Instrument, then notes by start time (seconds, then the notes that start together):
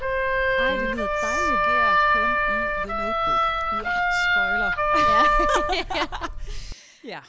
oboe
0.00 C5
0.97 D5
2.87 E5
3.84 F5
4.76 D5